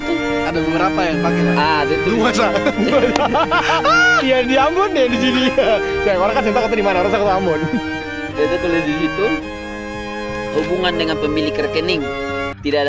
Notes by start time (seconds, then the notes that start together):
0.00 A#3 D4 A#4 F5
0.53 D#3 D#4 G5
1.10 F3 D4 G#4 G#5
1.62 D#3 D#4 G4 G5
2.17 G#3 C5 F5
2.72 A#3 D4 A#4
3.27 D#3 D#4 G5
4.51 D#4
5.04 C4 C5 G#5
5.58 A#3 G4 G5
6.14 G#3 C5 F5
6.66 A#3 D4 A#4
7.24 D#3 D#4 G5
7.75 D#4
8.04 D4
8.31 C4 C5 G#5
8.58 A#3
8.86 D#3 C#5 G5
9.41 G#3 C5 G#5
10.92 G#4 D#5
11.99 C#4 C#5 F5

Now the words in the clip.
tuh. ada beberapa yang pakai lah Ah, betul. dua sa Dia di Ambon, dia di sini. Saya orang kan sentak di mana, orang takut Ambon. Beta tulis di situ hubungan dengan pemilik rekening tidak